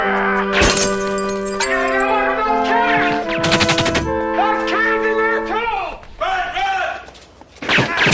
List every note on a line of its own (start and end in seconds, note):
0.00 1.62 G3
0.00 2.40 G4
0.00 1.59 B4
0.00 1.64 D5
1.59 2.43 C4
1.59 1.99 C5
1.59 2.44 E5
2.03 2.43 B4
2.43 3.23 A3
2.43 2.81 C4
2.43 3.23 C5
2.43 3.22 F5
2.81 3.21 D4
3.22 4.03 G#3
3.22 5.62 E4
3.22 4.04 B4
3.22 4.02 E5
4.04 5.64 A3
4.04 5.64 A4
4.04 4.81 C5
4.81 5.61 C#5